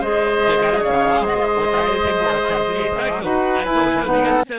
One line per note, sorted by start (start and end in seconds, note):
0.00 0.82 G#3
0.00 3.22 G#4
0.00 0.80 C5
0.00 0.82 D#5
0.80 1.21 C#3
0.80 1.20 C#5
0.80 1.23 F5
1.21 3.22 G#3
1.21 3.23 C5
1.21 3.23 D#5
3.22 3.64 D#4
3.22 3.62 F#4
3.22 4.24 B4
3.22 3.63 F#5
3.64 4.03 E4
3.64 4.05 E4
3.64 4.04 G#5
4.03 4.43 B3
4.03 4.43 D#4
4.03 4.43 F#5
4.25 4.43 A4